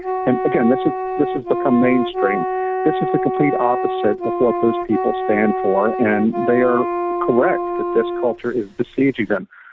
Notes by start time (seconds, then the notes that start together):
0.00 F#4
1.41 F4
2.10 F#4
4.16 F4
4.86 F#4
6.28 F4